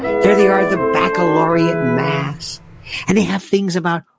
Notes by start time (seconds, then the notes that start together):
0.00 G#3 B3 E4 E5
0.38 D5
0.75 A3 C4 C5
1.11 D4 F#4
1.50 E3 E4 G#4 B4